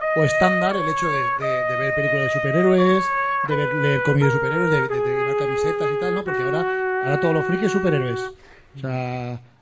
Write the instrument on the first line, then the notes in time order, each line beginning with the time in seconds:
trumpet
0.00 D#5
0.70 C#5
1.40 D#5
2.77 C#5
3.49 B4
4.20 A#4
4.89 G#4
6.25 F#4